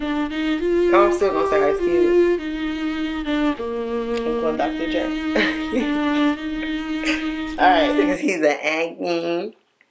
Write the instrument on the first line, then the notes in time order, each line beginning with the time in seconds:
viola
0.00 D4
0.30 D#4
0.60 F4
1.20 G4
1.78 F4
2.38 D#4
3.24 D4
3.58 A#3
4.59 D#4
5.79 D4
6.36 D#4
7.59 D4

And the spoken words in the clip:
Oh, I'm still gonna say Ice Cube. I'm going Dr. Dre. All right, because he's an acting.